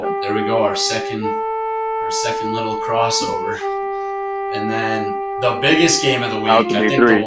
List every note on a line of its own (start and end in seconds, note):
0.01 1.19 G4
1.19 3.57 A4
3.57 6.57 G4
6.58 7.18 F4